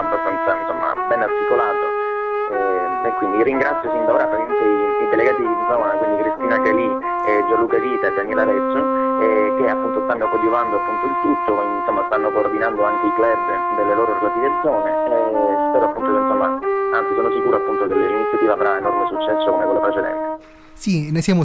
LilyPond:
\new Staff \with { instrumentName = "trombone" } { \time 4/4 \tempo 4 = 94 e'4. fis'8 gis'2 | fis'4. e'8 dis'4 gis'4~ | gis'8 f'8 dis'4 c'4 f'4 | g'4 c'2. |
f'2. g'4 | f'2. dis'4 | d'4 c'4 g'2 | gis'4 g'8 f'8 dis'2 | }